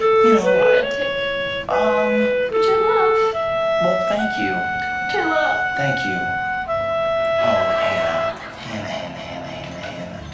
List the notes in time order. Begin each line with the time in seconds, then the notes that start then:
0.00 A4
0.42 B4
0.82 C#5
1.70 B4
2.51 A4
3.32 E5
4.16 F#5
6.67 E5